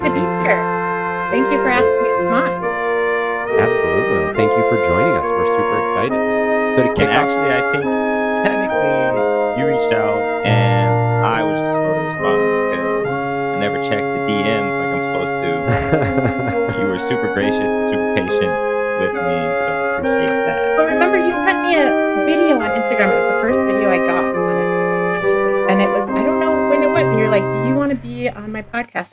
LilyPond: <<
  \new Staff \with { instrumentName = "trumpet" } { \time 4/4 \tempo 4 = 69 c''2. d''4 | dis''4 f''4 cis''4 dis''4 | f''4 gis''4 g''8 f''4.~ | f''4 g''8 dis''4. f''4~ |
f''2.~ f''8 fis''8 | gis''2 f''4 g''4 | gis''4 g''4 f''4 dis''4 | d''2 c''2 | }
  \new Staff \with { instrumentName = "horn" } { \time 4/4 a'4. ais'8 c''4 ais'4~ | ais'4 c''4 ais'4 gis'4~ | gis'2 c''4 ais'4~ | ais'2 gis'2~ |
gis'2. ais'4 | gis'4 c''4 cis''2 | dis''8 f''8 dis''8 d''8 c''2~ | c''4 b'4 g'2 | }
  \new Staff \with { instrumentName = "trombone" } { \time 4/4 f'1 | g'4 f'2 dis'4 | cis'4 dis'2. | d'4 dis'4 c'4 cis'4~ |
cis'1 | dis'4 gis'2 ais'4 | gis'8 f'8 g'4 gis'4 g'4 | gis'4 g'8 f'8 dis'2 | }
  \new Staff \with { instrumentName = "tuba" } { \time 4/4 f4. g8 a8 f8 ais4 | a8 g8 a4 ais4 c'4 | cis'4 c'4 ais8 gis8 ais4 | ais,4 dis4 gis4 cis4~ |
cis2 cis'8 c'8 ais4 | c'4 gis4 cis'4 c'8 ais8 | c'8 d'8 dis'4 gis8 ais8 c'4 | f4 g4 c'4 c4 | }
>>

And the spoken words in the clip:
to be you. here. Thank you for asking me to come on. Absolutely. Well, thank you for joining us. We're super excited. So to kick And off, actually, I think technically you reached out, and I was just slow to respond because I never checked the DMs like I'm supposed to. you were super gracious and super patient with me, so I appreciate that. Well, remember you sent me a video on Instagram. It was the first video I got on Instagram, actually, and it was I don't know when it was, and you're like, "Do you want to be on my podcast?"